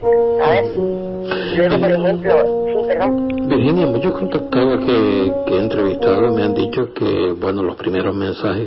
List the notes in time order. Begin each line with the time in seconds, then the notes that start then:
0.02 A#3
0.74 F#3
1.50 F3
2.25 A#3
3.01 C4
3.76 C#4
4.50 C4
5.26 C#4
5.99 A#3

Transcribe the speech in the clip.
¿Sabes? Luego, por ejemplo, sí, perdón. Virginia, muchos contactados que, que he entrevistado me han dicho que, bueno, los primeros mensajes